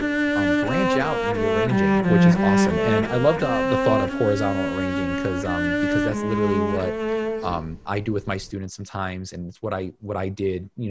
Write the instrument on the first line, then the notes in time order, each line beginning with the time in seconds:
cello
0.00 D4
0.67 C4
1.01 A#3
1.35 A3
1.70 G3
2.04 F3
2.36 G3
2.70 A3
3.05 A#3
3.40 C4
4.08 C#4
5.45 D4
6.11 G#3
6.80 A3